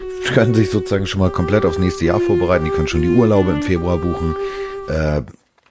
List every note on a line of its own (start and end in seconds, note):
0.00 1.19 F#4
1.24 2.01 G4
2.01 2.50 F4
2.50 2.90 G4
2.91 3.31 F4
3.33 3.73 D4
3.74 4.94 G4